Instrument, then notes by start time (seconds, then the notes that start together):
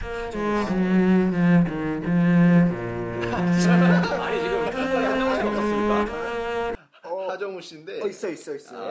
cello
0.01 A#3
0.33 G#3
0.68 F#3
1.32 F3
1.68 D#3
2.05 F3
2.70 A#2
3.36 F3
4.05 A#3
4.72 C4
5.41 G#3
6.07 A#3